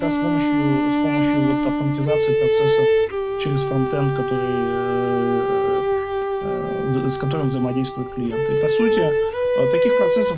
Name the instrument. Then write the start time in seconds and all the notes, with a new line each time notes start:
violin
0.00 D4
2.06 A4
3.10 G4
8.30 A4
9.32 B4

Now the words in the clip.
раз с помощью, с помощью вот автоматизации процесса через фронтенд, который Э, с которым взаимодействуют клиенты. И по сути, э, таких процессов